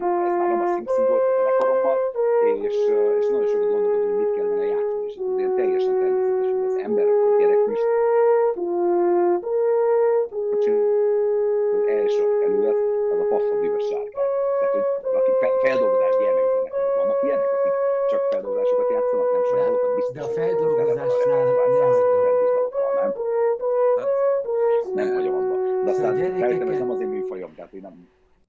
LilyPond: \new Staff \with { instrumentName = "horn" } { \time 4/4 \tempo 4 = 70 f'4 c''4. ais'8 gis'4~ | gis'2 fis'2 | gis'4 ais'4 f'4 ais'4 | gis'1~ |
gis'8 cis''4 c''2 cis''8~ | cis''4. b'2 ais'8~ | ais'8 b'2 cis''8 ais'8 b'8 | cis''8 ais'8 fis'2. | }